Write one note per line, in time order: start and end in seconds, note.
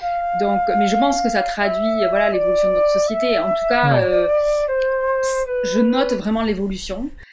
0.00 1.56 F5
1.58 2.32 E5
2.32 3.07 D5
3.07 3.85 E5
3.89 4.67 D5
4.67 5.45 C5
5.45 6.23 B4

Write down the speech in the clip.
Donc, mais je pense que ça traduit, voilà, l'évolution de notre société. En tout cas, euh, je note vraiment l'évolution.